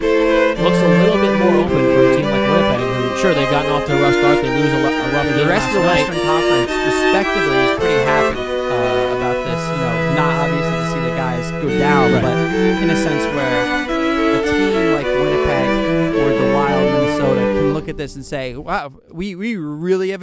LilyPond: <<
  \new Staff \with { instrumentName = "violin" } { \time 4/4 \tempo 4 = 108 c''4 d''2 c''4 | d''4 dis''2 f''4 | g''2 a''4 ais''4 | a''4 g''4 fis''8 e''8 dis''4~ |
dis''8 e''2.~ e''8~ | e''4 fis''4 g''2 | fis''4 e''4 fis''8 e''8 d''4~ | d''4 cis''4 d''4 b'4 | }
  \new Staff \with { instrumentName = "violin" } { \time 4/4 a'8 b'8 c''4 b'4 g'4 | b'4 c''2 ais'4~ | ais'2 c''4 d''4 | dis''4 e''8 d''8 c''4 b'4~ |
b'1~ | b'4 a'4 g'8 a'8 b'4~ | b'4. a'4. b'4~ | b'4 a'2~ a'8 g'8 | }
  \new Staff \with { instrumentName = "viola" } { \time 4/4 e'4 a'4 g'8 f'8 e'4 | g'2 gis'4 f'4 | dis'2. f'4 | fis'4 g'4 a'8 g'8 fis'4~ |
fis'4 gis'2.~ | gis'4 dis'4 e'2 | d'4 e'4 d'8 e'8 fis'4 | e'2 d'2 | }
  \new Staff \with { instrumentName = "cello" } { \time 4/4 a4 f4 g4 c4 | g4 c'2 d'4 | dis'4 d'4 c'4 ais4 | dis'4 e'4 a4 b4~ |
b4 e2.~ | e4 fis4 e8 fis8 g8 a8 | b4 cis'4 d'8 cis'8 b8 a8 | g8 e8 a8 g8 fis8 d8 g4 | }
>>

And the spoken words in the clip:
looks a little bit more open for a team like Winnipeg, who sure they've gotten off to a rough start. They lose a, lo- a rough Yeah, game the rest of the night. Western Conference, respectively, is pretty happy uh, about this. You know, not obviously to see the guys go down, Right. but in a sense where a team like Winnipeg or the Wild Minnesota can look at this and say, "Wow, we we really have